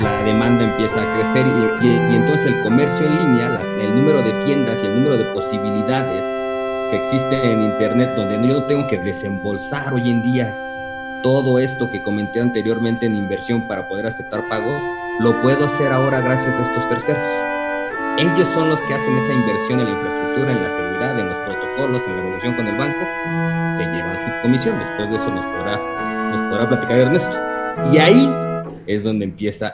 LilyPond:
<<
  \new Staff \with { instrumentName = "clarinet" } { \time 4/4 \tempo 4 = 67 e''4 f''4 g''4 f''4 | d''2 e''2~ | e''2 g''2~ | g''1 |
a''2. g''4 | a''2 fis''2~ | fis''4 gis''2.~ | gis''4 fis''2 e''4 | }
  \new Staff \with { instrumentName = "trumpet" } { \time 4/4 c''2~ c''8 b'8 a'4 | b'2 c''2~ | c''1~ | c''1~ |
c''4 d''4 a'4 b'4 | a'4 cis''4 d''2 | b'1 | cis''2 b'8 a'8 gis'4 | }
  \new Staff \with { instrumentName = "horn" } { \time 4/4 g'4 a'4 g'4 a'4 | g'1~ | g'2 e'2~ | e'1 |
f'2 e'4 d'4 | e'4 a'2. | fis'4 e'2.~ | e'2 dis'4 b4 | }
  \new Staff \with { instrumentName = "double bass" } { \time 4/4 c'4 a4 e4 f4 | g2 c'2~ | c'1~ | c'1 |
f'4 d'4 c'4 b4 | cis'4 a4 d'2 | dis'4 e'4 e4 e'8 dis'8 | cis'8 b8 a4 b4 e4 | }
>>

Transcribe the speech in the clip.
la demanda empieza a crecer y, entonces el comercio en línea, el número de tiendas y el número de posibilidades que existen en Internet, donde yo no tengo que desembolsar hoy en día todo esto que comenté anteriormente en inversión para poder aceptar pagos, lo puedo hacer ahora gracias a estos terceros. Ellos son los que hacen esa inversión en la infraestructura, en la seguridad, en los protocolos, en la conexión con el banco. Se llevan su comisión. Después de eso nos podrá, nos podrá platicar Ernesto. Y ahí es donde empieza,